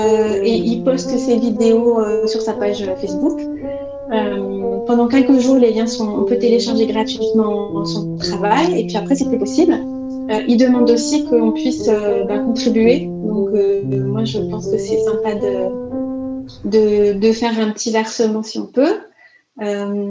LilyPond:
\new Staff \with { instrumentName = "tuba" } { \time 4/4 \tempo 4 = 117 a8 g8 f4 c'4 b4 | a4 b8 cis'8 d'4 cis'4 | b4 ais4 b2 | g4 c'4 a4 e4 |
f2 c'2~ | c'4 d'4 dis'4 gis8 ais8 | c'4 f4 g4 c4 | f8 g8 a4 b4 c'4 | }